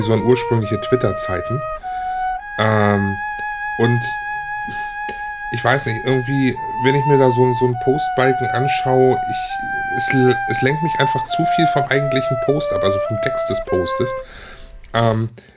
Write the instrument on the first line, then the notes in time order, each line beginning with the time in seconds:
flute
0.00 A#4
0.60 D#5
1.80 F#5
2.37 G#5
6.53 A5
7.70 F#5
9.47 G5
10.67 A5
11.28 F5
11.90 E5
12.47 D5
13.05 E5
13.66 C5